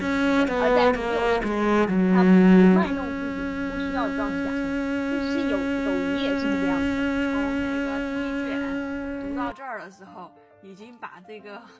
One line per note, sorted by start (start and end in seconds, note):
0.00 0.47 C#4
0.47 0.94 B3
0.94 1.42 A#3
1.43 1.88 G#3
1.88 2.83 F#3
2.83 9.50 C#4